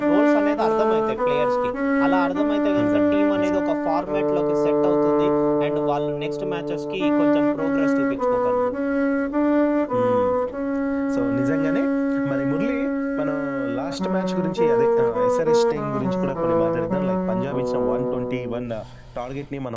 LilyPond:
\new Staff \with { instrumentName = "bassoon" } { \time 4/4 \tempo 4 = 103 d'4 a4 b4 cis'4 | d'2. d4~ | d1 | d'4 cis'4 b4 cis'4 |
d'4 b4 cis'2~ | cis'1 | fis4 ais4 b8 ais8 gis8 fis8 | e4 fis4 b,2 | }